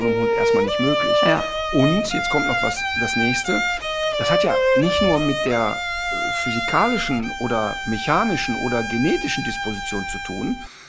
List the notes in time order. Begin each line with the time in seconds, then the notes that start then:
0.00 A#4
0.67 D5
1.37 D#5
2.09 F5
2.75 G5
3.44 F5
3.81 D#5
4.13 D5
4.48 C5
4.82 D5
5.16 D#5
5.49 F5
7.22 G5